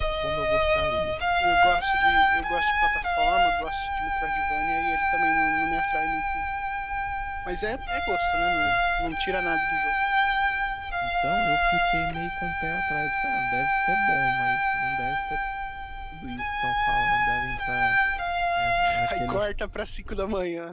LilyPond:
\new Staff \with { instrumentName = "violin" } { \time 4/4 \tempo 4 = 99 dis''2 f''4 g''4 | gis''4 f''4 g''2~ | g''1~ | g''4 f''2 g''4~ |
g''2 f''2 | g''1~ | g''2. gis''4~ | gis''4 g''4 f''2 | }